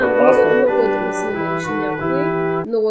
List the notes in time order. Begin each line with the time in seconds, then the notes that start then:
0.00 B3 D4 F#4
0.33 A3
0.65 G3 D4 G4 B4
0.99 F#3
1.33 E3 E4
1.64 D#3 F#4 A4
1.99 E3 E4 G4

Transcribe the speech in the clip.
е опасно. много, много е нали. трудно да си намериш някой. Много